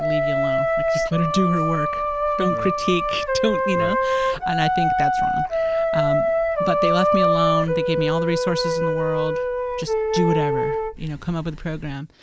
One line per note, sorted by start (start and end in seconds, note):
0.00 1.09 E5
1.11 3.26 D5
3.26 4.35 C5
4.39 5.48 F#5
5.49 6.56 E5
6.56 7.65 D5
7.66 9.84 B4
9.86 10.95 A4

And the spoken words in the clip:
leave you alone, like just let her do her work. Don't Right. critique. Don't you know? Right. And I think that's wrong. Um, but they left me alone. They gave me all the resources in the world. Just do whatever, you know, come up with a program.